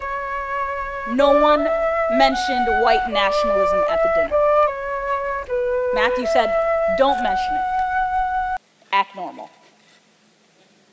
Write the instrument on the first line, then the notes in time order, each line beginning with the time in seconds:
flute
0.00 C#5
1.18 D5
1.56 E5
2.31 F#5
3.10 D5
3.87 E5
4.30 D5
4.66 C#5
5.48 B4
6.22 E5
7.05 F#5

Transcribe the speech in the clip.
No one mentioned white nationalism at the dinner. Matthew said, Don't mention it. Act normal.